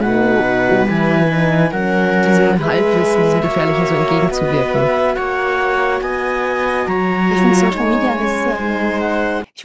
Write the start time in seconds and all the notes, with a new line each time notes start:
0.00 B2 D#4 B4 F#5
0.86 E3 E4 G#5
1.28 D#4
1.71 F#3 C#4 A#4 F#5
2.57 G#3 G#4 B4 E5
3.43 A#3 F#4 C#5
4.30 B3 B4 D#5
4.73 E5
5.14 A#3 C#5 F#5
6.00 B3 D#5 G#5
6.86 F#3 C#5 A#5
7.34 F4
7.70 G#3 D#4 G#5
8.15 C#4
8.56 D#4 C5
9.00 F#5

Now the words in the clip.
du, um diesem Halbwissen, diesem Gefährlichen so entgegenzuwirken? Ich finde, Social Media ist, ähm, ich